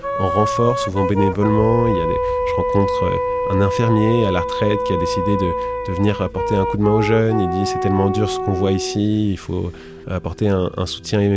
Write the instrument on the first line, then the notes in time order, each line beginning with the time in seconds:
saxophone
0.00 C#5
0.93 B4
1.12 A#4
1.39 B4
6.33 A#4
6.77 G#4
7.24 F#4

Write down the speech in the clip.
en renfort, souvent bénévolement. Il y a je rencontre euh, un infirmier à la retraite qui a décidé de, de venir apporter un coup de main aux jeunes. Il dit c'est tellement dur ce qu'on voit ici, il faut apporter un, soutien